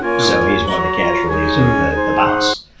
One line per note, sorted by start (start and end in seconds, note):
0.00 0.63 A#3
0.00 0.64 F4
0.00 1.93 C#5
0.00 0.66 G#5
0.63 1.26 F#3
0.63 0.98 F#4
0.63 1.28 A#5
0.98 1.30 F4
1.28 2.54 G#3
1.28 1.61 D#4
1.28 2.24 G#5
1.61 1.92 C#4
1.92 2.54 D#4
1.92 2.54 C5
2.24 2.54 F#5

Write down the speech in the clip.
Oh, So he's one of the casualties of Mm. the, the bounce.